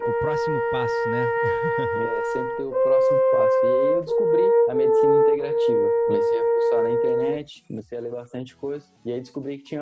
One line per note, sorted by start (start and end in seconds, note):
0.00 2.68 A#4
2.71 4.05 C5
4.07 4.71 A#4
4.71 5.39 A4
5.39 7.40 A#4